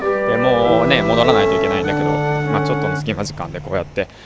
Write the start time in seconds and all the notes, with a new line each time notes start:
0.00 G3 G4 B4 D5
0.63 E3 E5
1.22 A3 C#4 A4
1.81 D3 D4 F#5
2.43 C#4